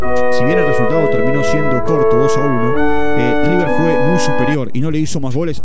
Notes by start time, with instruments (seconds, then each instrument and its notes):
0.00 tuba B3, trombone F#4, horn B4, trumpet D#5
0.48 tuba A3
0.90 tuba G#3, trombone E4, trumpet E5
1.82 tuba A3, horn A4, trumpet C#5
2.72 tuba D4, trombone D4, trumpet F#5
3.63 tuba B3, horn B4, trumpet G#5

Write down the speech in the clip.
si bien el resultado terminó siendo corto, 2 a 1, eh, River fue muy superior y no le hizo más goles.